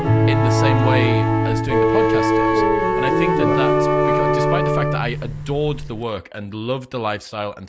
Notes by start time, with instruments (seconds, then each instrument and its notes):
0.00 tuba A2, viola C#4, flute E4 A4
1.68 tuba A3, viola E4, flute A4 C#5
2.53 tuba G#3
2.78 tuba F#3, viola F#4
3.07 tuba E3
3.33 tuba D3, flute D5